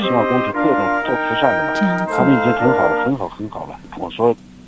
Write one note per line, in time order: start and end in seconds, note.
0.00 0.52 C4
0.00 0.51 G4
0.00 0.53 C5
0.00 0.53 D#5
0.53 1.04 D4
0.53 1.02 F4
0.53 2.07 A#4
0.53 1.04 F5
1.02 2.56 D#4
1.02 2.07 D#4
1.02 2.07 G5
2.07 2.59 A3
2.07 2.58 C5
2.07 3.13 F5
2.58 3.10 A#3
2.58 3.09 D4
2.58 3.10 A#4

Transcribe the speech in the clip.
希望工程各种做慈善的嘛。这样子。他们已经很好了，很好很好了。我说，